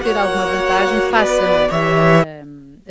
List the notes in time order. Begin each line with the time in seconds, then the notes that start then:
0.00 A#3 F#4 C#5 F#5
1.12 B3 B4 D5
1.69 E3 G4 C#5 E5